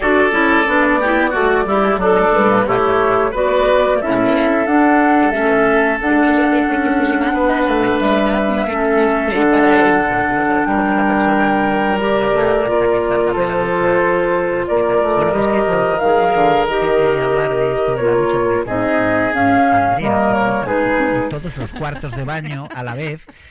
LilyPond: <<
  \new Staff \with { instrumentName = "flute" } { \time 4/4 \tempo 4 = 90 d''2. a'8 b'8 | cis''4 d''4 e''4 fis''4 | e''4 fis''2. | e''2 fis''2 |
g''2 d''2 | c''2 d''4 dis''4 | f''4 dis''2 cis''4 | dis''4 f''4 dis''8 cis''8 b'4 | }
  \new Staff \with { instrumentName = "oboe" } { \time 4/4 a'4. g'8 fis'8 e'8 d'4 | e'4 b'4 a'2~ | a'2. b'4~ | b'4 a'2. |
ais'1 | a'2 ais'2~ | ais'1 | gis'2 ais'4 gis'4 | }
  \new Staff \with { instrumentName = "clarinet" } { \time 4/4 fis'8 e'8 d'8 e'8 fis'8 g'8 a'4 | g'4 fis'4 e'4 d'4 | cis'4 d'2.~ | d'4 cis'4 d'2~ |
d'2 g'4 f'4~ | f'2. g'4 | gis'4 g'2 f'4 | dis'4 cis'4 ais4 dis'4 | }
  \new Staff \with { instrumentName = "bassoon" } { \time 4/4 d'8 cis'8 b4 a8 g8 fis8 g8 | a4 b4 cis'4 d'4 | a4 d'4 cis'4 b8 a8 | g4 a4 d2 |
g2~ g8 a8 ais4 | f2 ais8 a8 g8 f8 | dis8 d8 dis2 ais4 | c'4 cis'4 g4 gis4 | }
>>